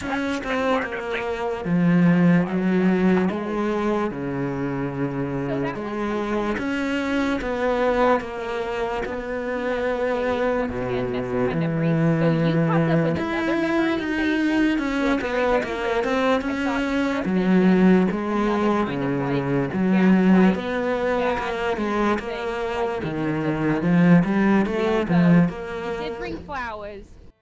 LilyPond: \new Staff \with { instrumentName = "cello" } { \time 4/4 \tempo 4 = 73 cis'8 c'8 ais4 f4 fis4 | gis4 cis2 gis4 | cis'4 b4 ais4 b4~ | b4 b,4 e2 |
e'4 dis'4 cis'8 b8 ais8 c'8 | cis'4 fis4 gis4 cis4 | fis4 b4 ais8 gis8 ais4 | dis4 f8 g8 a8 f8 ais4 | }